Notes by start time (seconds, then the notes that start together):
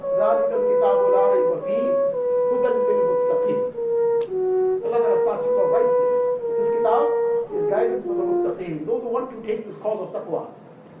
0.00 C#5
0.51 B4
1.59 C#5
2.12 B4
3.74 A#4
4.27 F#4
4.80 A#4
5.34 B4
6.40 A#4
7.49 G#4
7.74 F#4
8.03 F4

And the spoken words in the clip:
ذَلِكَ الْكِتَابُ لَا رَيْبَ فِيهِ هُدًى لِلْمُتَّقِينَ Allah Ta'ala starts it off right there. This kitab is guidance for the muttaqeen, those who want to take this cause of taqwa.